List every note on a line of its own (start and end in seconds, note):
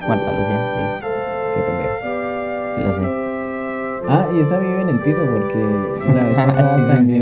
0.00 1.03 G3
0.00 1.00 D4
0.00 1.02 B4
0.00 1.01 G5
1.01 2.02 A3
1.01 2.02 A4
1.01 2.01 C5
1.01 3.01 F5
2.01 2.99 B3
2.01 4.00 G4
2.01 3.01 D5
2.99 3.99 C4
2.99 5.01 C5
2.99 4.02 E5
3.99 4.99 F3
3.99 4.99 A4
3.99 5.99 D5
4.99 6.01 G3
4.99 6.99 G4
4.99 6.01 B4
5.99 7.01 C4
5.99 7.01 C5
5.99 6.49 E5
6.53 7.01 F#5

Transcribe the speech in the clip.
Marta Lucía, sí, qué pendeja. sí lo sé. Ah, y esa vive en el piso porque la vez pasada sí, sí, sí, también